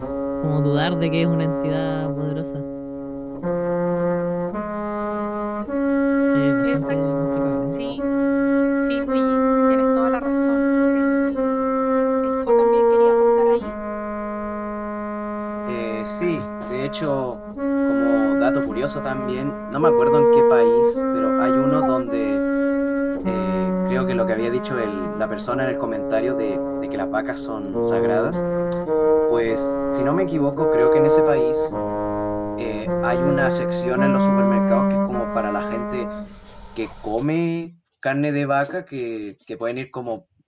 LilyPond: \new Staff \with { instrumentName = "bassoon" } { \time 4/4 \tempo 4 = 53 cis2. f4 | gis4 cis'4 cis4 cis'4 | c'4 cis'4 c'4 ais4 | gis2.~ gis8 cis'8~ |
cis'8 gis4 ais4 c'4 cis'8~ | cis'8 fis4 gis4 cis4.~ | cis8 ais,8 f8 dis8 cis4 dis4 | gis,4 f4 g4 gis4 | }